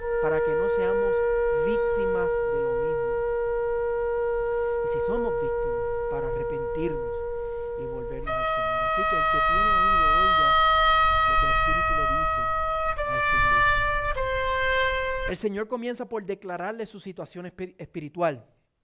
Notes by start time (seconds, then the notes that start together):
0.00 A#4
8.26 D#5
12.96 D5
14.16 C5